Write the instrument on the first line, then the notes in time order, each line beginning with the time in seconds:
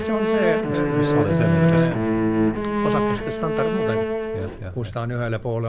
cello
0.00 A3
0.63 D3
1.27 E3
1.94 A2
2.54 G#3
3.19 A3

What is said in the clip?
see on see mis, mis saade see meil oli? osakeste standardmudel, kus ta on ühele poole